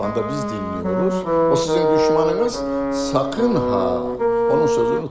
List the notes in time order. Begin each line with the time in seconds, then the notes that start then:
0.02 G#3
0.83 F#3
1.24 E3
1.65 D#3
2.51 C#3
3.34 B2
4.18 A#3